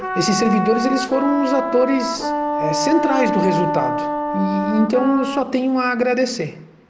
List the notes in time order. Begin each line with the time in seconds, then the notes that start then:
0.00 F#4
1.10 E4
2.21 D4
4.91 C#4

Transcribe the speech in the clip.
Esses servidores eles foram os atores é, centrais do resultado. E então eu só tenho a agradecer.